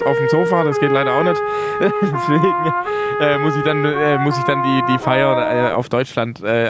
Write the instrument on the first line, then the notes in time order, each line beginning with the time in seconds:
trombone
0.00 A#4
0.70 G#4
2.13 F4
2.85 G#4
3.93 F#4
4.29 F4
5.01 D#4